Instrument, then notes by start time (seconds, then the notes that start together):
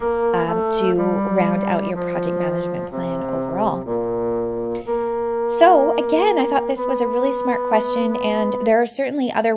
bassoon
0.00 A#3
0.46 A3
0.97 G3
1.94 F3
2.90 C3
3.84 A#2
4.86 A#3
6.75 B3